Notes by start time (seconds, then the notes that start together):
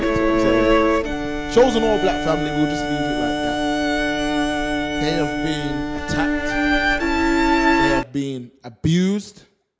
0.00 A3 E4 A4 C#5
1.03 D3 D4 F#5
5.96 D4
6.49 G5
6.99 C#4 E4 A5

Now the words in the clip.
See what I'm saying? Shows an all black family, we'll just leave it like that. They have been attacked, they have been abused,